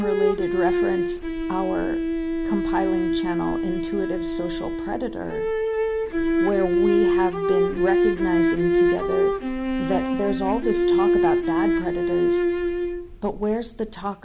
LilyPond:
\new Staff \with { instrumentName = "viola" } { \time 4/4 \tempo 4 = 147 gis'4 f'2 e'4~ | e'1~ | e'1~ | e'4 a'2 e'4 |
f'2 g'4 f'4 | e'4 f'4 g'4 c'4~ | c'2 f'2 | e'4 f'2. | }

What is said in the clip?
related reference our compiling channel, Intuitive Social Predator where we have been recognizing together that there's all this talk about bad predators, but where's the talk